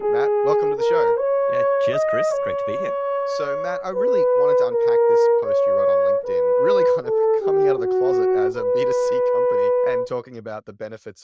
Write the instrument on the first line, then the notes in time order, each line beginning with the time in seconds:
horn
0.00 G#4
0.78 A#4
1.17 C#5
1.93 D#5
2.30 C#5
3.92 B4
4.70 A#4
5.43 C#5
6.23 B4
7.03 A4
7.40 G4
7.75 F#4
8.54 B4